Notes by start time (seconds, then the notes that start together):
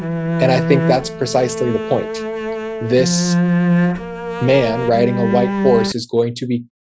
0.00 E3
0.99 A3
2.97 F3
3.96 A#3
4.92 G3